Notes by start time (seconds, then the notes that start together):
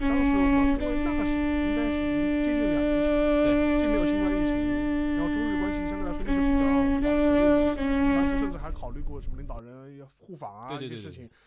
0.00 C#4
0.79 D4
6.26 C#4
7.01 D4
7.76 C#4